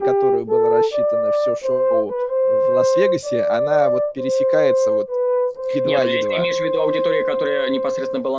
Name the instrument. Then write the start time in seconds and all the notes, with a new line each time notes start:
horn
0.00 G4
0.47 A4
0.91 D5
1.62 C5
2.08 B4
2.28 C5
3.22 D5
4.16 C5
5.07 B4
5.55 C5